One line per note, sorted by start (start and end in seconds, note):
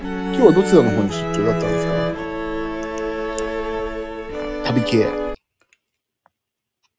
0.00 1.08 F#3
0.00 0.54 C#4
0.00 1.07 A4
0.00 1.10 F#5
0.54 1.08 D4
1.07 2.14 E3
1.07 4.29 E4
1.07 2.14 G#4
1.07 1.61 E5
1.61 2.15 D5
2.14 4.29 A3
2.14 4.82 A4
2.14 4.31 C#5
4.29 5.35 B3
4.29 5.35 D4
4.29 5.35 D5
4.83 5.35 G#4